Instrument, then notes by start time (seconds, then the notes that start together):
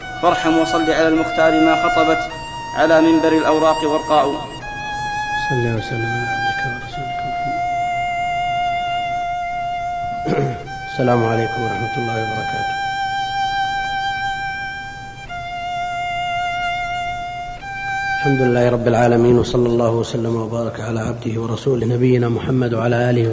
violin
0.00 F#5
1.15 F5
2.30 A#5
4.61 G#5
5.77 G5
6.91 F5
10.65 G5
15.28 F5
17.60 G5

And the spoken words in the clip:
فارحم وصل على المختار ما خطبت على منبر الأوراق ورقاء. صلى الله وسلم على عبدك ورسولك محمد. السلام عليكم ورحمة الله وبركاته. الحمد لله رب العالمين وصلى الله وسلم وبارك على عبده ورسوله نبينا محمد وعلى آله